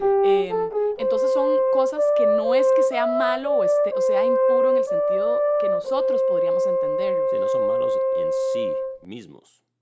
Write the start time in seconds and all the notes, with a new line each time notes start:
0.00 G4
0.49 A4
0.71 G#4
0.98 C5
1.95 D5
2.43 C5
2.91 E5
3.42 D5
3.91 C5
4.86 D5
5.84 C5